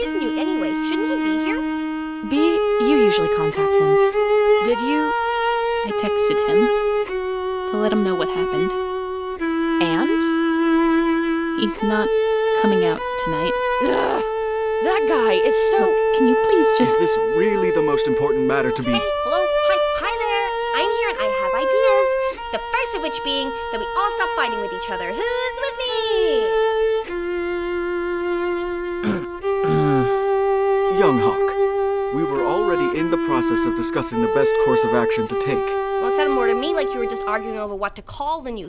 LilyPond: \new Staff \with { instrumentName = "violin" } { \time 4/4 \tempo 4 = 51 dis'2 gis'4 g'8 gis'8 | ais'4 gis'4 fis'2 | e'2 a'4 b'4 | a'1 |
d''4 ais'4 c''4 ais'4~ | ais'2 a'4 f'4~ | f'4 g'2~ g'8 f'8 | e'4 a'4 g'2 | }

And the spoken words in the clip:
is Newt anyway? Shouldn't he be here? Bee, you usually contact him. Did you? I texted him to let him know what happened. And? He's not coming out tonight. Ugh, that guy is so. Look, can you please just. Is this really the most important matter to be? Hey, hello, hi, hi there. I'm here and I have ideas. The first of which being that we all stop fighting with each other. Who's with me? Young Hawk, we were already in the process of discussing the best course of action to take. Well, it sounded more to me like you were just arguing over what to call the new